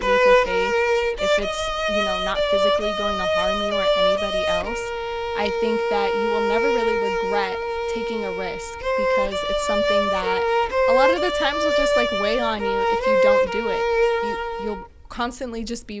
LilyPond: \new Staff \with { instrumentName = "violin" } { \time 4/4 \tempo 4 = 129 b'4 ais'4. d''8 dis''4~ | dis''4 d''4 dis''2 | d''4 dis''4 ais'2~ | ais'1~ |
ais'2. c''4 | d''2 ais'4 c''4 | d''2. ais'4 | c''4 ais'2. | }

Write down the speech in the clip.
leap of faith. If it's, you know, not physically going to harm you or anybody else, I think that you will never really regret taking a risk because it's something that a lot of the times will just like weigh on you if you don't do it. You you'll constantly just be